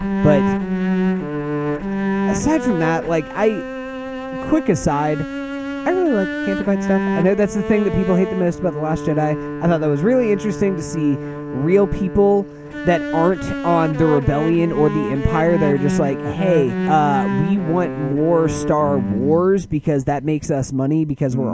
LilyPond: \new Staff \with { instrumentName = "cello" } { \time 4/4 \tempo 4 = 99 g4 fis4 d4 g4 | b4 c'2. | cis'2 d'4 g4 | a2 d2~ |
d1~ | d4 d'4 cis'4 b8 a8 | gis4 a8 g8 fis8 d8 e8 fis8 | g4 c4 d4 g,4 | }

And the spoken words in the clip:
But aside from that, like I, quick aside, I really like the Canto Bight stuff. I know that's the thing that people hate the most about The Last Jedi. I thought that was really interesting to see real people that aren't on the rebellion or the empire that are just like hey uh we want more star wars because that makes us money because we're Mhm.